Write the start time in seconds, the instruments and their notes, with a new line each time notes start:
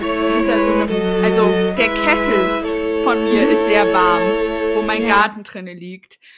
0.00 cello A3, viola E4, violin C#5
0.44 cello G#3, violin B4
0.87 cello F#3, viola F#4, violin A4 D#5
1.75 cello G#3, viola E4, violin B4 E5
2.61 cello A3, violin A4 C#5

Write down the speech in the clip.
hinter so einem, also der Kessel von mir Mhm. ist sehr warm, wo mein Ja. Garten drinne liegt.